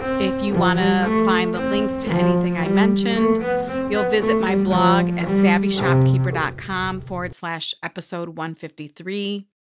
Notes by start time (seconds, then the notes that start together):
0.00 C4
0.54 F3
0.77 G3
1.04 A3
1.56 C4
2.10 F3
2.63 G3
3.16 A3
3.41 B3
3.67 C4
3.93 B3
4.21 A3
4.46 G3
4.72 F3
5.27 G3
5.80 C3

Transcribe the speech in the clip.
if you want to find the links to anything I mentioned, you'll visit my blog at savvyshopkeeper.com forward slash episode 153.